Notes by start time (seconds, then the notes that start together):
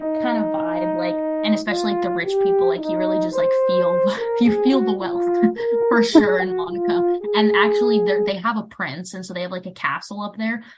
0.00 D#4
1.66 F4
2.23 G4
2.76 D#4
3.32 C5
4.17 A#4
4.45 G#4
4.70 F#4
4.99 F4
5.56 A#4
6.12 G#4
6.39 F#4
6.67 F4
7.20 G#4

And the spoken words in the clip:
kind of vibe. Like and especially like the rich people like you really just like feel you feel the wealth for sure in monaco. And actually they have a prince and so they have like a castle up there